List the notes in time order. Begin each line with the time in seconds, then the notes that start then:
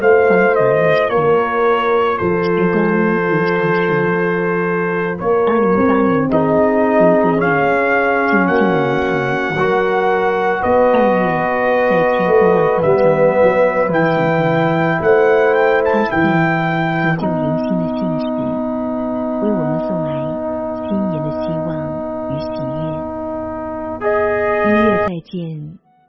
0.00 A3 F4 C5 F5
0.55 D#5
1.09 A#3 A#4 C#5
2.17 F3 A4 C5
5.18 A#3 A#4 C#5
5.76 C4
6.29 D#4 G#4 D#5
7.36 C#4 F5
8.47 A#3 F#4 F#5
9.53 F#3 F#4 A#4
10.60 B3 B4 D#5
12.26 A3
12.81 G3 B3 E5
13.42 F#3
13.88 E3 E4 G5
15.00 A3 C5 F#5
15.54 G5
15.85 A5
16.10 E3 B4 G5
17.18 B3 D#4 F#5
24.00 G#4 D#5